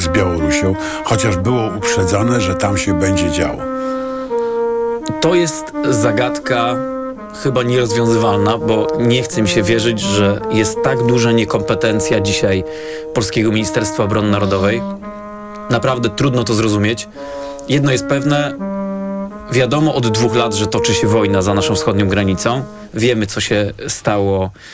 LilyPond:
\new Staff \with { instrumentName = "bassoon" } { \time 4/4 \tempo 4 = 84 c'8 d'8 dis'8 c'8 gis8 ais8 c'4 | d'4 c'4 ais4 dis'4 | d'4 c'4 gis4 ais4 | dis4 f4 g8 a8 ais4 |
dis2. dis'4 | g4 gis2. | cis4 cis'4 g4 gis4 | a4 ais4 dis4 gis4 | }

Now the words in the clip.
z Białorusią, chociaż było uprzedzone, że tam się będzie działo. To jest zagadka chyba nierozwiązywalna, bo nie chce mi się wierzyć, że jest tak duża niekompetencja dzisiaj Polskiego Ministerstwa Obrony Narodowej. Naprawdę trudno to zrozumieć. Jedno jest pewne, wiadomo od dwóch lat, że toczy się wojna za naszą wschodnią granicą. Wiemy, co się stało